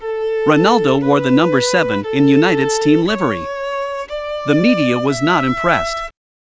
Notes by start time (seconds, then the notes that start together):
0.00 A4
1.01 B4
2.03 A4
3.06 C#5
4.09 D5
5.08 E5